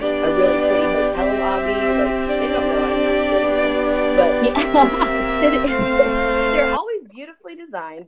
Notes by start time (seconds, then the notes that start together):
0.00 B3 D4 G4 D5
1.12 C4 E5
2.27 D4 D5
3.41 B3
4.54 A#3 C4 E5
5.67 A3 C5 F5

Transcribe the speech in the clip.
a really pretty hotel lobby. Like they don't know I'm not staying there, but Yeah. sitting, they're always beautifully designed.